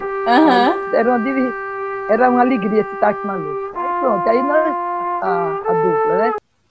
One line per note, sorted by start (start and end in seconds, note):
0.00 3.73 G4
3.74 5.24 F4
5.24 5.62 G4
5.64 6.38 A4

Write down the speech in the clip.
Uhum. Era uma era uma alegria esse táxi maluco. Aí pronto, aí nós, a, a dupla, né?